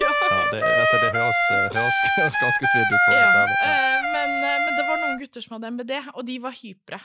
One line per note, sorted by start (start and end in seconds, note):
0.00 0.57 D5
0.60 1.13 D#5
1.13 1.70 F5
1.74 2.32 G5
2.32 2.61 G#5
2.62 2.91 G5
2.91 3.46 F5
3.46 4.02 G5
4.02 5.18 F5